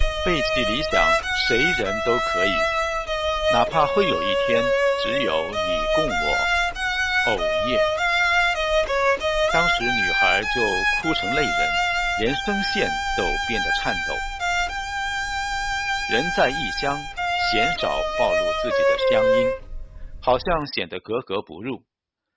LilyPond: \new Staff \with { instrumentName = "violin" } { \time 4/4 \tempo 4 = 98 dis''4. e''8 fis''4 e''4~ | e''4 dis''4 cis''2~ | cis''4 dis''4 f''4 fis''4 | dis''4 f''4 dis''8 cis''8 dis''8 f''8 |
g''4 gis''4 f''2 | g''2.~ g''8 f''8 | g''1 | f''4 dis''4. cis''8 c''4 | }